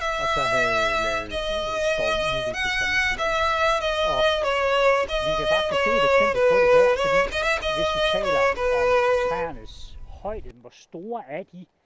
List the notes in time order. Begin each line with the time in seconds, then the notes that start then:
0.00 E5
1.30 D#5
2.53 F#5
3.18 E5
3.80 D#5
4.43 C#5
5.08 D#5
5.71 C#5
6.34 B4
6.96 C#5
7.31 D#5
7.43 E5
7.61 D#5
8.23 C#5
8.55 B4